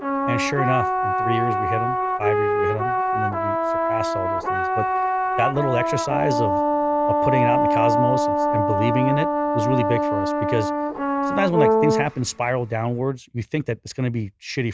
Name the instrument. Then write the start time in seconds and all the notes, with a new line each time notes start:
trombone
0.00 C#4
0.56 F#4
2.21 G#4
2.78 F#4
3.32 E4
4.45 F#4
5.55 E4
6.08 D4
10.97 C#4
11.51 A3